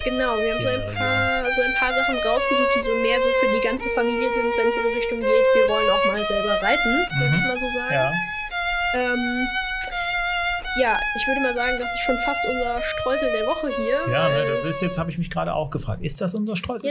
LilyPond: \new Staff \with { instrumentName = "violin" } { \time 4/4 \tempo 4 = 127 dis''2 f''4 g''4 | f''8 dis''8 cis''4 c''2 | ais'2. c''4 | cis''4 dis''4 f''4 fis''4 |
gis''2 f''4 fis''4~ | fis''4 f''4. fis''8 gis''4~ | gis''8 fis''8 f''2 dis''4~ | dis''4 cis''2. | }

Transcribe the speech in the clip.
Genau, wir haben so in ein, paar, so ein paar Sachen rausgesucht, die so mehr so für die ganze Familie sind, wenn es in Richtung geht, wir wollen auch mal selber reiten, würde Mhm. ich mal so sagen. Ja, Ähm, ja, ich würde mal sagen, das ist schon fast unser Streusel der Woche hier. ja, ne, das ist jetzt, habe ich mich gerade auch gefragt. Ist das unser Streusel?